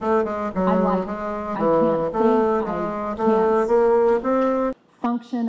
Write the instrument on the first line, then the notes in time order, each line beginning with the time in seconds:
bassoon
0.00 A3
0.24 G#3
0.54 F#3
1.06 G#3
1.57 E3
2.12 A3
2.63 G#3
3.17 A3
3.67 A#3
4.22 C4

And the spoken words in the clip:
I like, I can't think, I can't function.